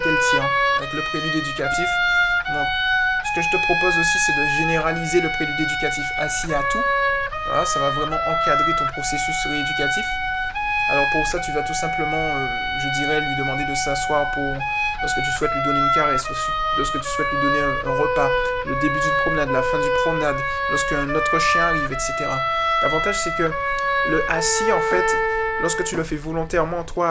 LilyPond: \new Staff \with { instrumentName = "oboe" } { \time 4/4 \tempo 4 = 74 b'8 cis''8 dis''4 f''4 fis''4 | gis''2 fis''2 | cis''4 dis''4 e''4 fis''4~ | fis''4 gis''4 fis''2~ |
fis''2 gis''8 fis''8 e''4 | dis''4 cis''4 b'4 cis''4 | b'4 cis''4 d''4 e''4~ | e''4 cis''4 a'2 | }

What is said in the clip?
qu'elle tient, avec le prélude éducatif. Donc ce que je te propose aussi, c'est de généraliser le prélude éducatif assis à tout. Voilà, ça va vraiment encadrer ton processus rééducatif. Alors pour ça, tu vas tout simplement, euh, je dirais, lui demander de s'asseoir pour lorsque tu souhaites lui donner une caresse, lorsque tu souhaites lui donner un, repas, le début d'une promenade, la fin d'une promenade, lorsqu'un autre chien arrive, etc. L'avantage, c'est que le assis, en fait, lorsque tu le fais volontairement, toi,